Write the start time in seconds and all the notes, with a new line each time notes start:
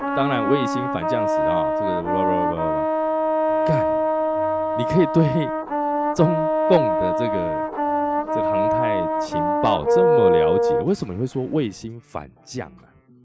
0.00 C#4
1.00 D#4
2.04 D4
2.56 D#4
5.68 D4
6.17 D#4
7.76 D4
8.26 D#4
9.29 D4
9.83 A#3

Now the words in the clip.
当然，卫星反降时啊，这个叭叭叭叭叭叭，干，你可以对中共的这个这个航太情报这么了解，为什么你会说卫星反降啊？